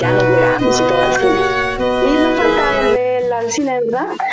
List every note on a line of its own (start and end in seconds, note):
0.00 0.60 B2
0.00 0.60 D#4
0.00 0.59 F#4
0.00 0.58 B4
0.58 1.18 B3
0.58 2.38 F#4
0.58 1.20 B4
0.58 1.17 D#5
1.18 1.77 A#3
1.18 1.79 C#5
1.18 1.79 F#5
1.77 2.37 B3
1.77 2.96 B4
1.77 2.37 D#5
2.37 2.68 A#3
2.37 2.96 G#4
2.37 2.96 E5
2.70 2.96 G#3